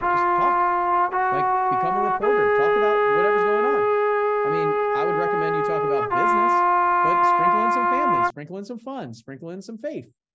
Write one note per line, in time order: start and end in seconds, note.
0.01 1.11 F4
1.11 2.21 F#4
2.21 6.10 G#4
6.10 8.30 F4